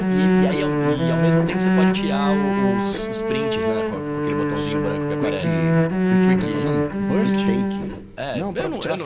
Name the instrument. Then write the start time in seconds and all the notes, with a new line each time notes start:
cello
0.00 F#3
0.51 D3
0.97 E3
1.52 F#3
1.94 G3
2.97 A3
3.93 D3
5.41 E3
5.90 F#3
6.41 D3
6.90 G3